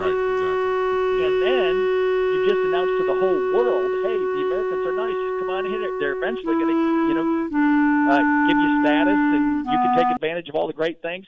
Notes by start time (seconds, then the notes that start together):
0.00 F#4
6.43 E4
7.50 D4
9.64 B3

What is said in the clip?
Right. Exactly. You- you got And it. then you've just announced to the whole world, hey, the Americans are nice. Just come on in. They're eventually going to, you know, uh, give you status, and you can take advantage of all the great things.